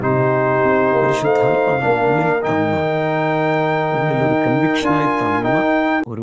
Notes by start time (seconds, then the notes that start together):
0.00 C3 D#4 G4 C5
0.63 C4
0.92 A#3
1.21 A3 C5 F5
1.80 A#3 D4 A#4
2.41 D#3 D#4 G5
4.21 D#4
4.81 D4 F4 G#5
5.42 D#4 G5